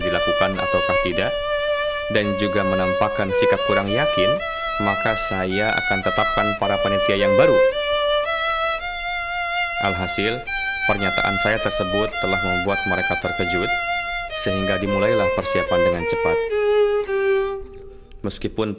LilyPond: \new Staff \with { instrumentName = "violin" } { \time 4/4 \tempo 4 = 109 d''4 cis''4 d''2 | cis''2 b'8 cis''8 d''4 | e''2 fis''4 e''4 | d''4 c''4 d''4 e''4 |
f''2. g''4 | f''4 dis''4 f''4 g''4 | f''2 dis''4 c''4 | cis''8 c''8 ais'4 gis'4 g'4 | }